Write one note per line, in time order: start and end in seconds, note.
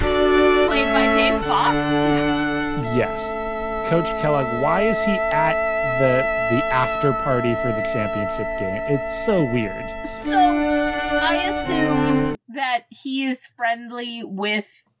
0.00 0.70 D4
0.00 0.70 F#4
0.00 12.35 A4
0.00 0.68 D5
0.68 1.41 A3
0.68 1.41 C#4
0.68 1.39 E5
1.41 2.82 D3
1.41 2.82 D4
1.41 2.82 F#5
2.82 10.23 A3
2.82 10.24 C#4
2.82 10.24 E5
10.23 11.65 D4
10.23 11.64 D4
10.23 12.35 F#5
11.64 12.35 D3
11.64 12.35 C4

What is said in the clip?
Played by Dave Fox? Yes. Coach Kellogg, why is he at the the after party for the championship game? It's so weird. So I assume that he is friendly with